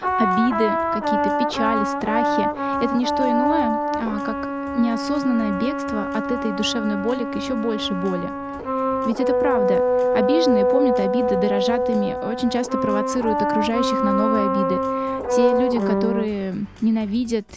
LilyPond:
\new Staff \with { instrumentName = "trombone" } { \time 4/4 \tempo 4 = 118 fis'4 e'4 d'4 cis'4 | d'4 cis'4 d'2 | cis'1~ | cis'1~ |
cis'4 c'4 b2~ | b1~ | b4 c'4 d'4 c'4~ | c'2 b4 g4 | }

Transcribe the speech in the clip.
обиды, какие-то печали, страхи, это не что иное, а как неосознанное бегство от этой душевной боли к еще большей боли. Ведь это правда. Обиженные помнят обиды, дорожат ими, очень часто провоцируют окружающих на новые обиды. Те люди, которые ненавидят